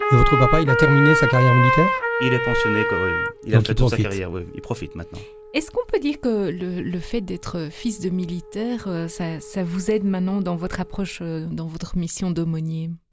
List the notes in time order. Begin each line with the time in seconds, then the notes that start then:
0.00 G#4
0.66 A#4
1.33 C5
2.01 A#4
3.33 G#4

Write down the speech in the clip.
Et votre papa, il a terminé sa carrière militaire? Il est pensionné, oui. Il a fait il toute sa carrière, oui. Il profite maintenant. Est-ce qu'on peut dire que le, le fait d'être fils de militaire, euh, ça, ça vous aide maintenant dans votre approche, euh, dans votre mission d'aumônier?